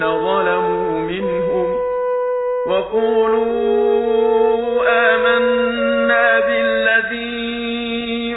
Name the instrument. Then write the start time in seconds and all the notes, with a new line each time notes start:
horn
0.00 A4
1.19 B4
2.90 A4
3.48 G#4
4.02 A4
4.60 B4
5.74 C#5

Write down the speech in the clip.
ظلموا منهم وقولوا آمنا بالذي